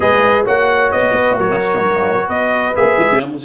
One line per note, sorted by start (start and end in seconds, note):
0.00 0.46 G#3
0.00 0.44 G#4
0.00 0.44 B4
0.00 0.45 D#5
0.44 0.93 A#3
0.44 2.74 F#4
0.44 1.13 C#5
0.44 0.91 F#5
0.91 1.37 B3
0.91 1.37 D#5
1.13 1.36 B4
1.36 2.28 F#3
1.36 2.27 A#4
1.36 2.29 C#5
2.27 2.74 B3
2.27 3.18 B4
2.27 2.75 D#5
2.75 2.97 A#3
2.75 3.20 G#4
2.75 3.20 E5
2.97 3.20 G#3